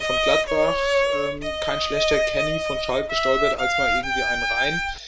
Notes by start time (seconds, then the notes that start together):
0.00 D#5
0.46 C#5
1.41 D#5
3.09 E5
3.58 F5
4.03 G5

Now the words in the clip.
von Gladbach. Ähm, kein schlechter Kenny von Schalke stolpert als mal irgendwie einen rein.